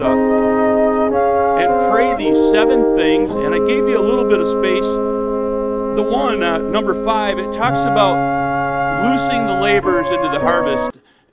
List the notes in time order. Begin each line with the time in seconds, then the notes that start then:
0.00 C4 D#4 G#4 D#5
1.09 C#4 F5
1.65 C4
2.18 A#3 D#4 G4 D#5
3.28 G#3 C4 G#4
7.63 C#3 C#4 F5
9.82 C#4 F4 C#5
10.37 B3 D#4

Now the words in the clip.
up and pray these seven things. And I gave you a little bit of space. The one, uh, number five, it talks about loosing the laborers into the harvest.